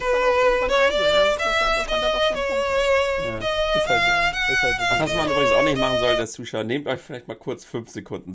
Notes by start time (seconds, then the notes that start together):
0.00 B4
0.68 C#5
0.90 D5
1.38 E5
1.87 D#5
2.34 C#5
3.40 D#5
3.86 F5
4.32 F#5
4.78 F5
5.06 D#5
5.27 C#5
5.75 D#5